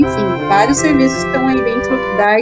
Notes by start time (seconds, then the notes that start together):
0.00 C3 E4 C5 G5
0.36 D3 F4
0.74 E3 G4 E5
1.14 F3
1.49 G3 B4 D5
1.88 F4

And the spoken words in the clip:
enfim, vários serviços que estão aí dentro da